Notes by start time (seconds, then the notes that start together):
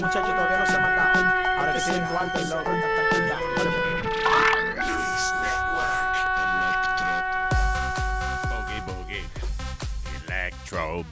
0.00 F#4
2.65 A4
3.37 B4
4.04 A4
4.76 F#4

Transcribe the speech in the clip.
muchachos y todavía no se ha matado. Ahora que tienen cuarto, el loco. ya, vale, pues. Boogie, boogie. Electro